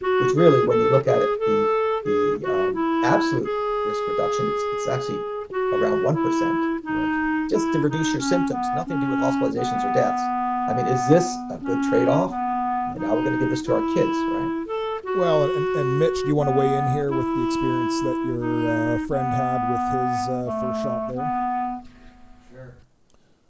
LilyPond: \new Staff \with { instrumentName = "clarinet" } { \time 4/4 \tempo 4 = 88 fis'8 gis'8 a'8 gis'8 a'4 gis'8 fis'8 | e'4 gis'2. | fis'4 e'4 dis'4 e'8 dis'8 | cis'8 b8 cis'4 b2~ |
b4 cis'4 b4 dis'4 | e'4. a'8 fis'2 | b4 e'2 dis'4 | b2 a4 b4 | }